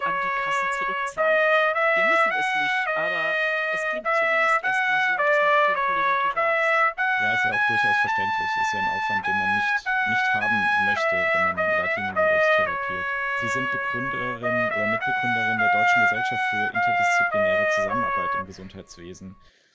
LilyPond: \new Staff \with { instrumentName = "trumpet" } { \time 4/4 \tempo 4 = 104 cis''2 dis''4 e''4 | fis''4 dis''2 e''4 | fis''4 d''4 cis''4 e''4 | fis''4 gis''4 a''2 |
gis''4 fis''4 gis''4 e''4 | dis''8 e''16 fis''16 dis''4 cis''2~ | cis''4 dis''8 e''8 fis''4 f''4 | fis''4 f''4 dis''4 cis''4 | }